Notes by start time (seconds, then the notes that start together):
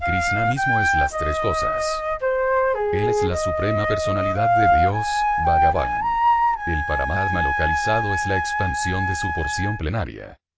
0.00 F5
0.56 G5
1.11 D#5
2.20 C5
2.74 G#4
3.30 D#5
4.35 F5
4.91 G#5
5.45 G5
5.74 G#5
6.01 A#5
6.55 G#5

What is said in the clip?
Krishna mismo es las tres cosas. Él es la suprema personalidad de Dios, Bhagavan. El Paramatma localizado es la expansión de su porción plenaria.